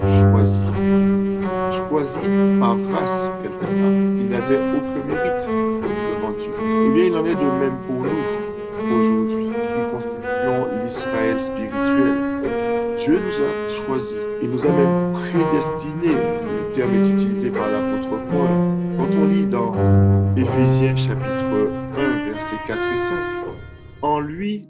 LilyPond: \new Staff \with { instrumentName = "double bass" } { \time 4/4 \tempo 4 = 82 g,4 g4 fis4 g4 | fis4 g4 c'4 b8 a8 | gis4 a4 fis4 gis4 | a4 ais4 b4 c'4 |
cis'4 ais4 gis2 | f4 dis4 ais8 gis8 g4 | c'4 f4 g4 g,4 | c4 c'4 d'8 dis'8 f'4 | }